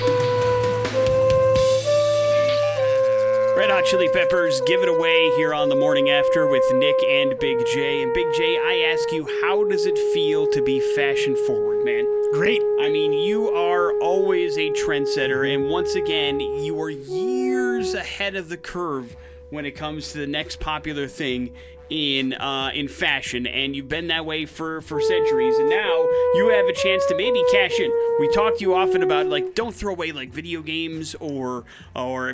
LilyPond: \new Staff \with { instrumentName = "horn" } { \time 4/4 \tempo 4 = 65 b'4 c''4 d''4 c''4~ | c''4 b'4 c''2 | ais'2 gis'2~ | gis'1~ |
gis'2~ gis'8 fis'4 b'8~ | b'1~ | b'2. a'4 | b'4 cis''8 b'8 ais'4 fis'4 | }